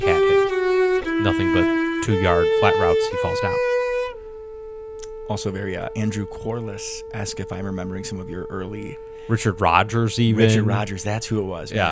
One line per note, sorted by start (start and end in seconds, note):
0.00 0.49 G4
0.49 1.01 F#4
1.04 2.08 E4
2.08 3.11 A4
3.11 4.12 B4
4.12 11.88 A4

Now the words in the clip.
had him. Nothing but two yard flat routes. He falls down. Also, very uh, Andrew Corliss asked if I'm remembering some of your early Richard Rodgers, even Richard Rodgers. That's who it was. Yeah.